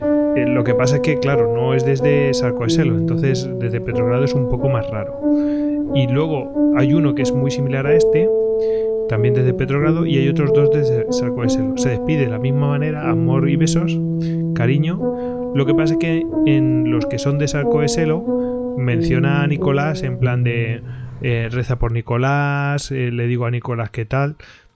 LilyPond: \new Staff \with { instrumentName = "tuba" } { \time 4/4 \tempo 4 = 92 d'4 b4 ais4 b4 | e4 fis4 b4 cis'4 | d'4 cis'4 d'4 b4 | a2 gis8 fis8 e4 |
a4 b8 c'8 b2 | e2. b4 | e'4 dis'4 cis'4 ais4 | b4 e4 fis4 b,4 | }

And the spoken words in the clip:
Eh, lo que pasa es que, claro, no es desde Sarcoeselo, entonces desde Petrogrado es un poco más raro. Y luego hay uno que es muy similar a este, también desde Petrogrado, y hay otros dos desde Sarcoeselo. Se despide de la misma manera, amor y besos, cariño. Lo que pasa es que en los que son de Sarcoeselo menciona a Nicolás en plan de eh, reza por Nicolás, eh, le digo a Nicolás qué tal.